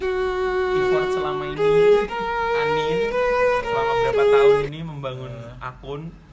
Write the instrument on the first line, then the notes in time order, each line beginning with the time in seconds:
violin
0.00 F#4
1.56 G#4
2.08 A#4
3.11 B4
3.63 A#4
4.13 G#4